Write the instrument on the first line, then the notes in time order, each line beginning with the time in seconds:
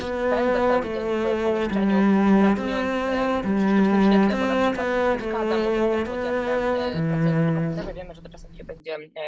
cello
0.00 B3
0.82 A3
1.70 G3
2.57 C4
3.44 G3
4.31 C4
4.75 B3
5.19 A3
6.06 B3
6.93 E3